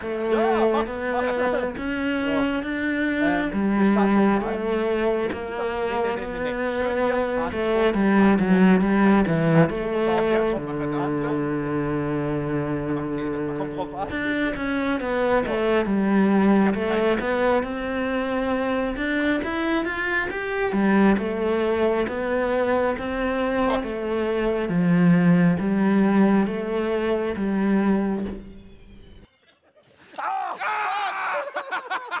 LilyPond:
\new Staff \with { instrumentName = "cello" } { \time 4/4 \tempo 4 = 68 a4 b4 cis'4 d'4 | g4 a4 ais4 b4~ | b8 a8 g8 fis8 g8 e8 a4 | d1 |
d'8 cis'8 b8 a8 g4 a8 b8 | c'4. d'8 e'8 f'8 g'8 g8 | a4 b4 c'4 a4 | f4 g4 a4 g4 | }